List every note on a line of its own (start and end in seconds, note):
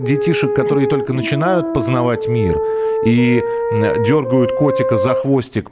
0.00 1.05 G#4
1.06 2.11 E4
2.13 3.16 A4
3.16 4.22 A#4
4.22 5.27 C5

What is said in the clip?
детишек, которые только начинают познавать мир и дергают котика за хвостик